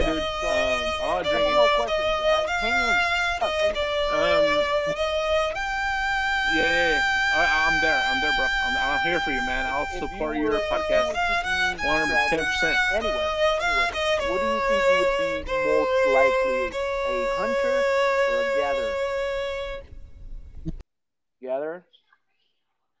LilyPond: \new Staff \with { instrumentName = "violin" } { \time 4/4 \tempo 4 = 97 dis''2 d''4 dis''4 | f''4. dis''8 d''2 | dis''4 g''2.~ | g''1~ |
g''4 dis''4 f''8 fis''8 gis''4 | fis''4 dis''4 f''8 dis''8 cis''4~ | cis''4 c''2 cis''4~ | cis''1 | }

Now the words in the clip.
Yeah, dude. so- um, a lot of Couple drinking. more questions. All right, hang in. Up, hang tight. Um, yeah, yeah, yeah. I, I'm there. I'm there, bro. I'm, I'm here for you, man. I'll If you support were- your If podcast. you were to be 110 percent anywhere, anywhere, what do you think you would be most likely, a hunter or a gatherer? Gatherer.